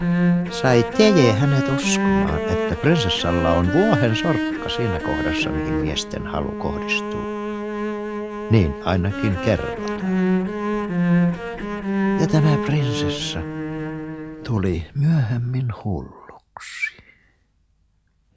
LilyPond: \new Staff \with { instrumentName = "cello" } { \time 4/4 \tempo 4 = 132 f4 ais4 c'4 cis'4 | g4 a4 ais4 c'4 | d'4 dis'4 ais4 dis'4 | dis4 gis2.~ |
gis1 | cis'8 c'8 ais8 gis8 fis4 gis4 | f4 ais8 gis8 g4 gis4 | d4 dis2. | }